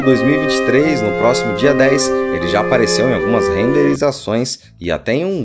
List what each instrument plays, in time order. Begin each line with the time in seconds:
0.00 tuba C4, viola G4, horn C5, trumpet D#5
0.80 tuba F3, viola G#4, trumpet F5
1.59 tuba C4, viola G4, trumpet D#5
1.99 trumpet D5
2.40 tuba F3, viola G#4
3.15 tuba G3, viola G4, horn B4
3.58 viola F4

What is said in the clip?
2023, no próximo dia 10, ele já apareceu em algumas renderizações e até em um